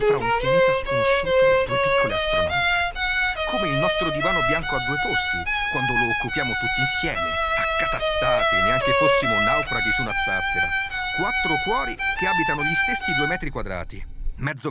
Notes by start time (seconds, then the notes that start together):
0.00 G#4
0.20 A#4
0.41 C5
0.85 C#5
1.25 C5
1.68 C#5
2.09 D#5
2.49 F5
2.95 F#5
3.35 D#5
4.19 E5
4.62 F#5
5.45 G#5
6.28 F#5
7.14 E5
7.99 D#5
8.39 E5
8.80 C#5
9.23 E5
9.66 F#5
10.09 G5
10.89 F#5
11.98 G5
12.16 A5
12.58 G5
13.00 F#5